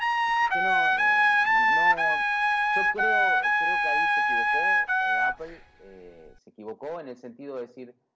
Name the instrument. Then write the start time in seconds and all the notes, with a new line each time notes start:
trumpet
0.00 A#5
0.50 F#5
0.98 G#5
1.45 A5
1.96 G#5
2.97 F#5
3.42 G#5
4.87 F#5